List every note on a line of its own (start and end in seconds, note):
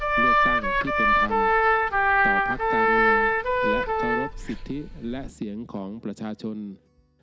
0.00 0.62 D5
0.62 0.83 C#5
0.86 1.29 D5
1.29 1.91 A4
1.91 2.55 G4
2.59 3.44 A4
3.44 3.86 B4
3.86 4.29 A4